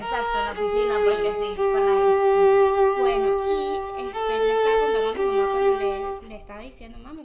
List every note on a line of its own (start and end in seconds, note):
0.00 0.51 A#4
0.55 1.56 G#4
1.56 4.12 G4
4.12 5.15 A4
5.16 6.19 G4